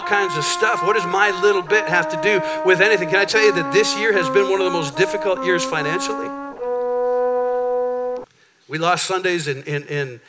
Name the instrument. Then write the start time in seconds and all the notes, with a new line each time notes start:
trombone
0.01 F4
1.66 D#4
3.31 C#4
4.11 C4
4.53 C#4
4.93 D#4
5.33 C4
5.73 C#4
6.56 B3